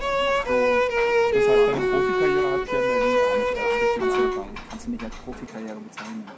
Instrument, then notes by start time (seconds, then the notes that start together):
violin
0.00 C#5
0.45 B4
0.89 A#4
1.32 G#4
1.77 F#4
2.66 B4
3.54 A#4
3.99 F#4